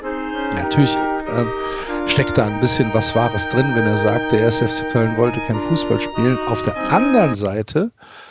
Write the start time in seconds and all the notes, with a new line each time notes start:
0.00 C4 D#4 G#4 C5
0.32 C#4
0.60 D#4 G4 A#4
1.24 G4 A#4 D#5
1.85 D4 F4 F5
2.46 D#4 G5
3.68 D#3
4.93 D#4
5.22 G#5
5.48 D4 F4 A#5
6.11 D#4 F#4 D#5
6.74 C4 D#4 G#5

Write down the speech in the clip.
natürlich äh, steckt da ein bisschen was Wahres drin, wenn er sagt, der erste FC Köln wollte kein Fußball spielen. Auf der anderen Seite